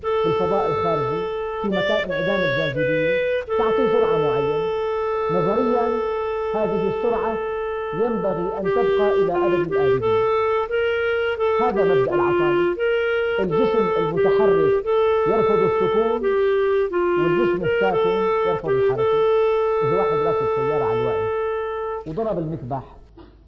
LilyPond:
\new Staff \with { instrumentName = "clarinet" } { \time 4/4 \tempo 4 = 87 a'2~ a'8 d''8 cis''4 | b'4 a'2.~ | a'1~ | a'8 g'4 f'8 g'8 a'4 ais'8~ |
ais'8 a'8 g'8 f'4 ais'4 a'8~ | a'8 g'4 a'2 g'8~ | g'8 f'4 ais'8 a'4 g'8 a'8~ | a'1 | }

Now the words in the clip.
بالفضاء الخارجي في مكان انعدام الجاذبية تعطيه سرعة معينة. نظريا هذه السرعة ينبغي أن تبقى إلى أبد الآبدين. هذا مبدأ العطالة. الجسم المتحرك يرفض السكون والجسم الساكن يرفض الحركة. إذا واحد راكب سيارة على الواقف وضرب المكبح